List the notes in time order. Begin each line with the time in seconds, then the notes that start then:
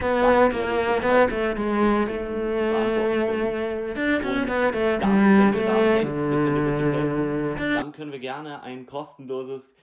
0.00 B3
0.51 A#3
1.02 B3
1.30 A3
1.56 G#3
2.07 A3
3.95 D4
4.23 C#4
4.47 B3
4.73 A3
5.02 G3
5.53 A3
6.03 D3
7.57 D4